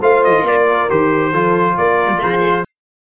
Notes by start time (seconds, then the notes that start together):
0.00 A3 F4 C5 F5
0.24 D#5
0.42 A#3 A#4 D5
0.89 D#3 G4 C5
1.31 F3 F4 A4
1.77 A#3 A#4 D5
2.21 F3 G#4 C5